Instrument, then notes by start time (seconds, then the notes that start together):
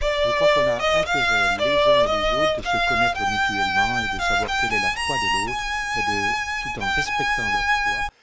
violin
0.01 D5
0.79 D#5
1.05 F5
1.58 D5
2.06 D#5
2.64 F5
3.14 G5
4.19 F5
4.48 G5
4.70 G#5
4.96 A#5
5.47 G#5
6.80 G5
7.06 G#5